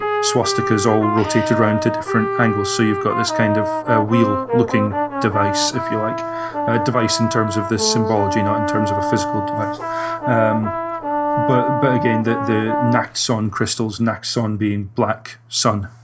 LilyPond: \new Staff \with { instrumentName = "trombone" } { \time 4/4 \tempo 4 = 147 gis'4 g'4. f'8 dis'4~ | dis'4 g'2~ g'8 f'8 | dis'4. d'8 c'4 ais8 c'8 | d'8 cis'8 d'4 e'2 |
d'4 e'2 a4 | d'1 | e'4 d'4 e'4 d'4~ | d'2 cis'4 d'4 | }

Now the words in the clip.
swastikas all rotated around to different angles. So you've got this kind of uh, wheel-looking device, if you like, uh, device in terms of the symbology, not in terms of a physical device. Um, but but again, the the Nachtsonne crystals, Nachtsonne being black sun.